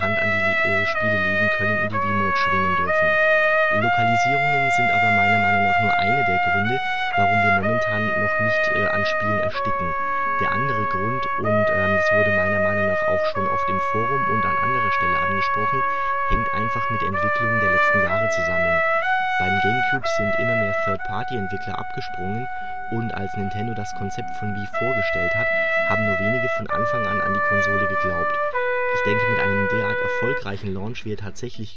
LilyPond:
\new Staff \with { instrumentName = "trumpet" } { \time 4/4 \tempo 4 = 63 e''4 dis''4 cis''4 dis''4 | f''2. fis''8 f''8 | dis''2 cis''2 | dis''2 cis''2~ |
cis''2 d''4 e''4 | fis''4 e''4 fis''2~ | fis''2 e''2 | d''2 b'2 | }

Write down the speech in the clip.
Hand an die äh, Spiele legen können und die Wiimote schwingen dürfen. Lokalisierungen sind aber meiner Meinung nach nur eine der Gründe, warum wir momentan noch nicht äh, an Spielen ersticken. Der andere Grund, und ähm, das wurde meiner Meinung nach auch schon oft im Forum und an anderer Stelle angesprochen, hängt einfach mit Entwicklungen der letzten Jahre zusammen. Beim GameCube sind immer mehr Third-Party-Entwickler abgesprungen und als Nintendo das Konzept von Wii vorgestellt hat, haben nur wenige von Anfang an an die Konsole geglaubt. Ich denke, mit einem derart erfolgreichen Launch, wie er tatsächlich